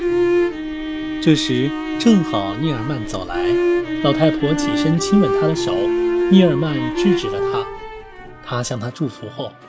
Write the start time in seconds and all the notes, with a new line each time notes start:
0.00 F4
0.51 D#4
3.33 F4
3.84 D#4
4.40 D4
4.97 G4
5.54 F4
6.67 D#4
6.95 F4
7.21 G4